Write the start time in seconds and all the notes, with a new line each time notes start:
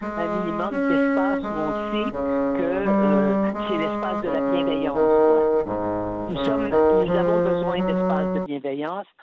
0.01 G#3
0.70 C#4
1.42 G#3
2.12 C#3
2.84 G3
3.53 G#3
4.24 C#3
4.93 D#3
5.65 G#2
6.33 C#3
6.69 D#3
7.06 F3
7.76 F#3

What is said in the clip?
un minimum d'espace où on sait que euh, c'est l'espace de la bienveillance, quoi. Nous sommes, nous avons besoin d'espace de bienveillance,